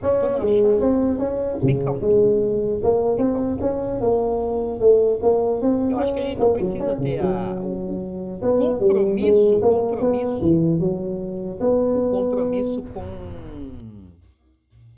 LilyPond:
\new Staff \with { instrumentName = "tuba" } { \time 4/4 \tempo 4 = 150 cis'4 gis4 c'4 cis'4 | cis4 gis2 ais4 | c'4 cis'4 ais2 | a4 ais4 c'4 cis'4 |
ais8 fis8 cis'8 cis8 fis2~ | fis4 b4 g4 gis4 | ais4 b4 e4 fis4~ | fis4 b2. | }